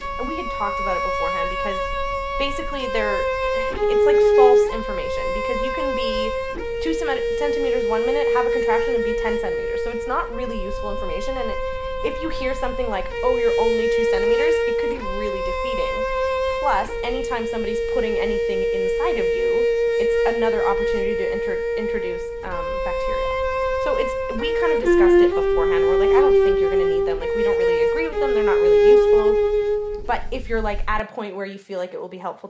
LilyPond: \new Staff \with { instrumentName = "viola" } { \time 4/4 \tempo 4 = 64 cis''2. c''4 | gis'4 c''2 ais'4~ | ais'2. c''4~ | c''2 ais'2 |
c''2 ais'2~ | ais'1 | c''2 ais'8 f'8 g'4~ | g'4 ais'4 gis'2 | }